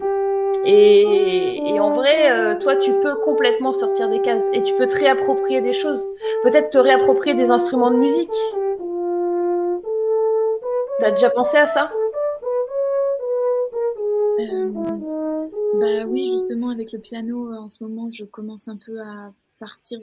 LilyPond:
\new Staff \with { instrumentName = "horn" } { \time 4/4 \tempo 4 = 116 g'2 fis'4 d'4 | e'8 f'8 g'4 a'4 g'4~ | g'1 | a'4 g'4 f'4 ais'4 |
a'8 g'8 f'2 a'4~ | a'8 b'8 cis''4 d''8 e''8 a'8 d''8 | b'8 cis''4 b'4 ais'8 gis'4 | fis'8 e'8 dis'4 gis'4 fis'4 | }